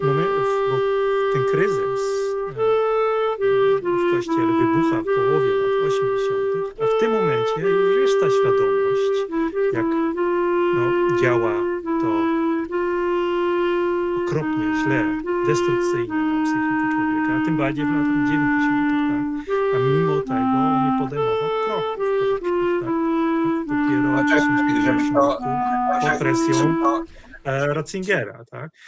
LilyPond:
\new Staff \with { instrumentName = "clarinet" } { \time 4/4 \tempo 4 = 71 g'2. a'4 | g'8 f'8 e'4 g'2 | a'4 g'2 e'16 g'16 e'8 | f'2 e'4 f'4~ |
f'4 dis'4 f'4 dis'4~ | dis'4 d'2 g'4 | c'4 a'4 g'8 f'8 e'4 | d'2 b4 e'4 | }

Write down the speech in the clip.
bo ten kryzys e, w kościele wybucha w połowie lat 80., a w tym momencie już jest ta świadomość, jak no, działa to okropnie źle, destrukcyjne na psychikę człowieka, a tym bardziej w latach 90., tak? A mimo tego on nie podejmował kroków poważnych, tak? tak? Dopiero w 2001 roku pod presją e, Ratzingera, tak?